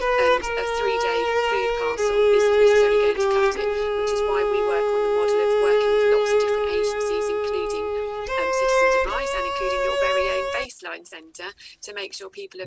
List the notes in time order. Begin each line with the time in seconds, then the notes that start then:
0.00 B4
0.41 A#4
1.96 G#4
3.16 G4
3.56 G#4
8.28 C5
9.09 C#5